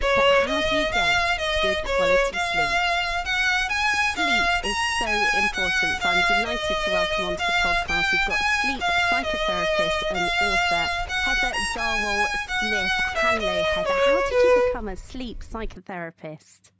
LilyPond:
\new Staff \with { instrumentName = "violin" } { \time 4/4 \tempo 4 = 130 cis''4 dis''4 f''4 dis''4 | cis''4 f''2 fis''4 | gis''4 f''4 ais''4 gis''4 | fis''4 f''4 dis''2 |
f''4 g''4 gis''4 f''4 | dis''2 f''2 | fis''4 ais''8 gis''4. fis''4~ | fis''8 e''8 dis''4 cis''4 b'4 | }